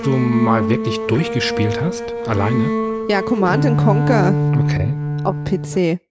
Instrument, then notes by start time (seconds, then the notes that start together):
double bass
0.00 A3
1.16 A#3
2.32 A3
3.48 D3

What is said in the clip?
du mal wirklich durchgespielt hast, alleine? Ja, Command Conquer. Okay. Auf PC.